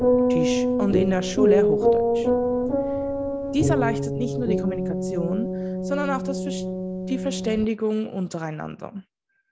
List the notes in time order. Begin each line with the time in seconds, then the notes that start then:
0.00 B3
0.92 F#3
1.36 G#3
1.82 A#3
2.24 B3
2.69 C#4
3.60 C#3
4.45 F#3